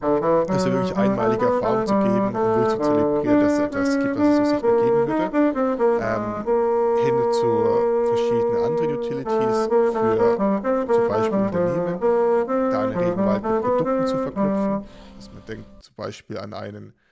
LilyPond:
\new Staff \with { instrumentName = "bassoon" } { \time 4/4 \tempo 4 = 130 d8 e8 fis4 g8 a8 b8 a8 | g4 a4 d4 d'4 | cis'4 d'4 ais4 dis'8 d'8 | c'8 ais8 gis4 ais2~ |
ais1 | a4 ais8 a8 ais8 g8 c'8 ais8 | a8 g8 f4 ais4 c'4 | f8 g8 a8 b8 c'4 g4 | }